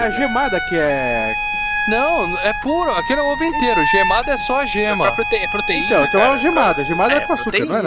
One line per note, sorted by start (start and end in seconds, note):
0.00 0.88 F#5
0.88 2.65 G#5
2.67 3.52 A#5
3.52 4.18 A5
4.22 7.52 G#5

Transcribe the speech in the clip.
A gemada que é. Não, é puro, aquele é ovo inteiro. Gemada é só a gema. É, prote- é proteína. Então, então é cara. uma gemada. Gemada É, era com açúcar, não era?